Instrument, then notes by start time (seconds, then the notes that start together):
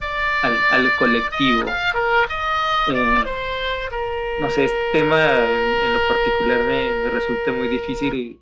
oboe
0.00 D5
1.31 D#5
1.66 F5
1.94 A#4
2.29 D#5
2.93 D5
3.25 C5
3.91 A#4